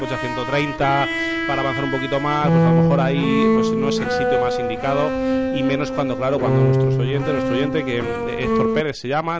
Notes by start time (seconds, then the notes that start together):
0.00 D#4
0.81 E4
2.42 E3
3.21 A3
4.03 B3
4.80 C4
6.41 C3
7.20 C4
8.02 A#3
8.42 A3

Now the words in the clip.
coche a 130 para avanzar un poquito más, pues a lo mejor ahí pues no es el sitio más indicado y menos cuando, claro, cuando nuestros oyentes, nuestro oyente que mm, Héctor Pérez se llama,